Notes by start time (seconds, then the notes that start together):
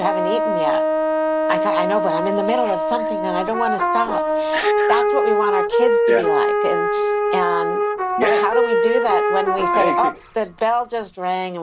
0.00 D#4
3.52 F#4
3.79 F4
4.09 D#4
4.62 G#4
5.70 A#4
6.22 G#4
7.98 F#4
8.23 G#4
8.51 A#4
9.08 G#4
9.45 F#4
9.59 F4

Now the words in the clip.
haven't eaten yet. I, I know but i'm in the middle of something and i don't want to stop. That's what we want our kids to yeah. be like and and but how do we do that when we say oh the bell just rang and